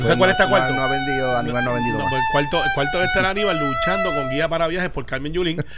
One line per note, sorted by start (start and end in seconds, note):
0.00 1.53 F#5
1.53 1.67 G5
1.69 2.52 A5
2.52 2.77 G5
2.77 3.33 F#5
3.36 4.48 E5